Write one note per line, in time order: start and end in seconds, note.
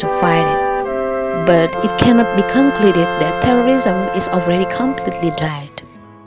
0.00 0.85 B3
0.00 1.69 G4
0.00 0.83 D5
0.00 0.85 G5
0.83 1.70 C4
0.83 5.48 C5
0.83 1.70 E5
1.69 5.49 F3
1.69 5.49 A4
1.69 5.49 F5